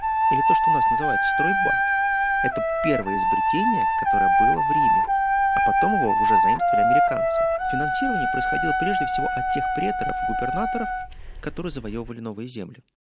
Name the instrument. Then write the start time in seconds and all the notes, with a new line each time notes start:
flute
0.00 A5
1.01 G5
2.51 E5
3.04 A5
4.04 G5
4.56 A5
5.06 G5
6.06 A5
6.58 F5
7.08 E5
7.58 F#5